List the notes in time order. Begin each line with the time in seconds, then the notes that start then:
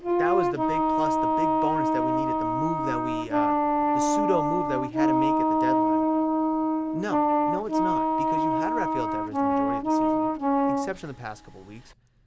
0.00 F4
0.53 D#4
3.26 D4
4.89 D#4
7.06 D4
7.66 D#4
9.29 C#4
9.82 D#4
10.37 C#4